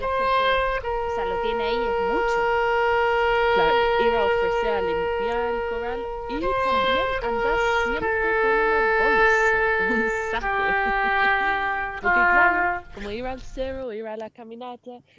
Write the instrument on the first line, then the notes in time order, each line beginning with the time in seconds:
oboe
0.00 C5
0.83 A#4
6.41 C5
7.21 A#4
8.00 A4
10.41 G4
12.03 F4